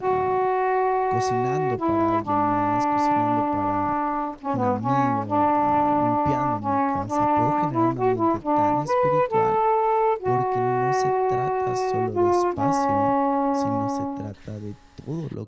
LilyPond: \new Staff \with { instrumentName = "saxophone" } { \time 4/4 \tempo 4 = 134 fis'1 | e'4 d'2.~ | d'4.~ d'16 cis'8 b8 cis'4 d'16~ | d'2~ d'8. cis'4 d'16~ |
d'4~ d'16 e'8 fis'8 e'8 d'4 b'16~ | b'8. a'2 fis'4~ fis'16~ | fis'2. f'4 | cis'1 | }